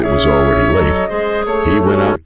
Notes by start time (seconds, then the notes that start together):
0.00 C#4 G#4 C#5 E5
0.72 F#3 A4 D#5
1.08 G#3 G#4 C5
1.45 A3 C#5
1.81 C#4 F#4